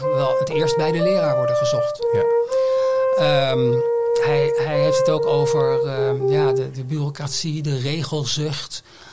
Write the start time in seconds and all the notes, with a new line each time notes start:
0.00 C5
0.50 A#4
0.98 D5
1.99 A#4
2.47 C5
3.49 A#4
4.71 C5
5.16 A#4
5.94 G#4
6.19 G4